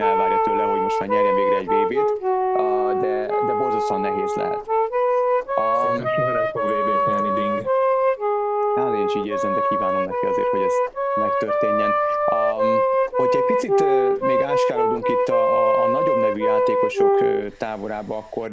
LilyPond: \new Staff \with { instrumentName = "saxophone" } { \time 4/4 \tempo 4 = 110 a'2 b'4 a'8 gis'8 | fis'2 gis'2~ | gis'8 a'8 b'4 cis''4 dis''4 | cis''2 c''4 gis'4~ |
gis'4 cis''4. b'4. | cis''4 d''2 c''4 | b'4 g'4 c''8 b'8 a'8 b'8 | c''2 b'4 g'4 | }